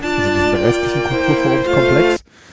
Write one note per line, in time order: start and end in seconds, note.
0.00 0.55 D4
0.00 1.11 F4
0.00 1.10 D5
0.00 0.55 A5
0.55 1.64 A#3
0.55 1.64 G5
1.10 1.64 E4
1.10 2.17 C5
1.64 2.17 A3
1.64 2.17 F4
1.64 2.17 F5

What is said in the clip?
also diesen restlichen Kulturforumskomplex.